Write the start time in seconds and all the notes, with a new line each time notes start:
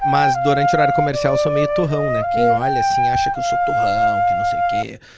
0.00 G5
0.34 F5
1.11 D5
1.88 D#5
2.21 F5
2.59 G5
3.34 F5